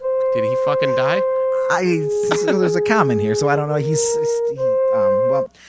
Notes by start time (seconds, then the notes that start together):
0.00 C5
1.84 G#4
3.66 A#4
4.56 C5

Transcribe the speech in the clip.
Did he fucking die? I so there's a comment here, so I don't know. He's he, um well,